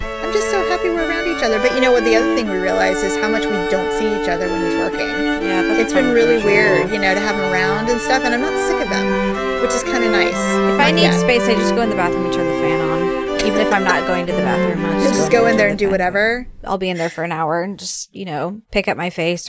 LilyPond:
<<
  \new Staff \with { instrumentName = "violin" } { \time 4/4 \tempo 4 = 122 e''2 fis''4 g''4~ | g''4 fis''2.~ | fis''4 a''4 fis''4 g''4 | fis''8 g''8 a''4 fis''2 |
a''4 g''2 e''4 | f''4 e''4 d''2 | c''2. d''4 | e''4 d''8 c''8 b'4 c''4 | }
  \new Staff \with { instrumentName = "violin" } { \time 4/4 cis''2 d''2 | cis''4 a'2.~ | a'1~ | a'4 d''8 c''8 a'2~ |
a'4 g'4 b'4 c''4~ | c''2. b'4 | g'1~ | g'4 a'4 g'2 | }
  \new Staff \with { instrumentName = "viola" } { \time 4/4 a'2. b'4 | e'4 d'2.~ | d'4 e'4 d'4 e'4 | d'8 e'8 fis'4 d'2~ |
d'2 g'2 | f'4 g'4 a'4 g'8 f'8 | e'2. d'4 | c'4 a4 d'4 dis'4 | }
  \new Staff \with { instrumentName = "cello" } { \time 4/4 a2 d'8 cis'8 b4 | a4 d'2.~ | d'4 cis'4 d'4 cis'4 | d'4 d4 d'4 d4 |
d'4 b4 g4 c'8 b8 | a4 g4 f4 g4 | c2 c'4 b4 | c'4 fis4 g4 c4 | }
>>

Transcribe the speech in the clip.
I'm just so happy we're around each other. But you know what? The other thing we realize is how much we don't see each other when he's working. yeah that's It's been really true. weird, you know, to have him around and stuff. And I'm not sick of him, which is kind of nice. If I need yet. space, I just go in the bathroom and turn the fan on. Even if I'm not going to the bathroom, I'll just, You'll just go in there and do the fan whatever. on. I'll be in there for an hour and just, you know, pick up my face